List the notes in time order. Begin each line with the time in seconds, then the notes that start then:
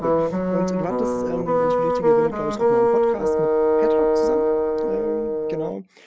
0.00 E3
0.31 F#3
0.86 B2
1.45 B3
2.01 A#3
2.30 G#3
2.58 A#3
3.18 D#3